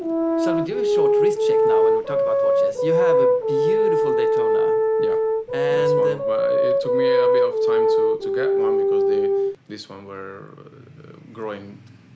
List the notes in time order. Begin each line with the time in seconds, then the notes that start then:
0.00 E4
0.69 G#4
1.35 A4
2.04 C#5
2.75 B4
3.41 A4
5.48 B4
6.16 C#5
6.83 B4
7.51 A4
8.20 G4